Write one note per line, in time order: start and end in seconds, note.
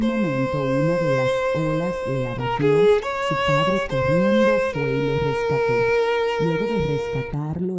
0.01 2.38 C5
2.38 2.60 A#4
2.61 3.02 G#4
3.02 3.88 C#5
3.89 4.73 C5
4.73 7.32 A#4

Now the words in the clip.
momento una de las olas le abatió, su padre corriendo fue y lo rescató. Luego de rescatarlo,